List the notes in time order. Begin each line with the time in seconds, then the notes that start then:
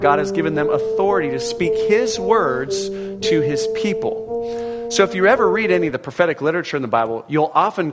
0.00 G3
0.53 A3
1.08 A#3
1.62 A3
2.14 A#3
2.66 G3
3.21 A3
4.27 A#3
5.36 A3